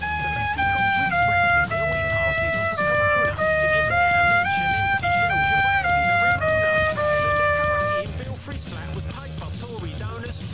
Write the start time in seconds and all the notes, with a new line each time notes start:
0.00 G#5
0.57 G5
1.11 F5
1.70 E5
2.77 D5
3.37 D#5
3.89 F5
4.44 G5
5.02 F5
5.29 G5
5.83 F5
6.40 D#5
6.95 D5